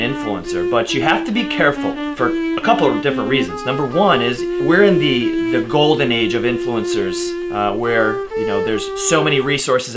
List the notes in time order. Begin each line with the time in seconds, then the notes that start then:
0.00 D4
0.44 F4
0.88 E4
1.33 D4
1.74 C#4
1.94 D4
2.19 E4
2.61 D4
3.04 C4
3.47 G#4
3.91 G4
4.36 F4
5.21 E4
5.65 F4
7.83 G4
8.30 A4
8.72 G4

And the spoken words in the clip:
influencer. But you have to be careful for a couple of different reasons. Number one is we're in the the golden age of influencers, uh, where you know there's so many resources